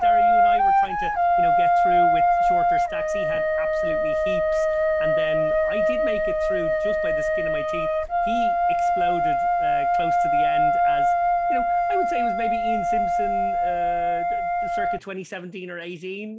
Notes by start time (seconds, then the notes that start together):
0.00 F5
0.57 G5
0.88 G#5
1.15 F5
2.87 D#5
8.08 F5